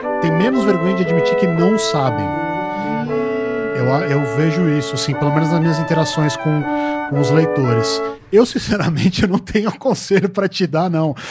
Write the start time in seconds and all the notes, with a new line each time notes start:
0.00 B3 D4 G4 D5
0.52 C4 E5
0.76 A4
1.02 G#3 B3 B4
1.54 A3 E4 A4
2.04 D3 D4 F#5
2.32 E3
2.55 F#3
2.80 D3
3.06 A3 C#4 E5
5.11 D4 F#5
5.60 C#4 E4 A5
5.87 D4
6.11 E4
6.38 G5
6.60 D4 F#5
7.11 B3 G#4 E5
7.41 D5
7.63 A3 C#4 A4 E5